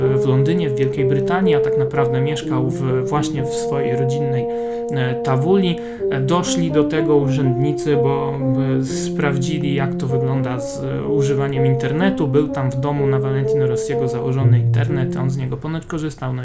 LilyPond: \new Staff \with { instrumentName = "tuba" } { \time 4/4 \tempo 4 = 125 gis2 g4 a4 | ais4 dis8 f8 g8 dis8 ais4~ | ais1~ | ais8 g4 c'8 d'8 e'8 c'8 f'8~ |
f'8 ais4 c'4 f4.~ | f4 ais8 c'8 cis'4 gis4 | ais4 c'4 cis'4 gis4 | a4 ais4 ais,4 f4 | }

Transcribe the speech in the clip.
w Londynie, w Wielkiej Brytanii, a tak naprawdę mieszkał w, właśnie w swojej rodzinnej e, Tawuli. E, doszli do tego urzędnicy, bo sprawdzili, jak to wygląda z używaniem internetu. Był tam w domu na Valentino Rossiego założony internet, on z niego ponoć korzystał, no